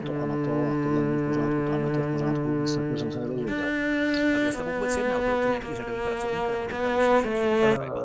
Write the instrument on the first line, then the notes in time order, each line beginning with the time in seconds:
cello
0.00 D3
3.47 D4
4.53 B3
5.62 A#3
6.70 B3
7.23 A3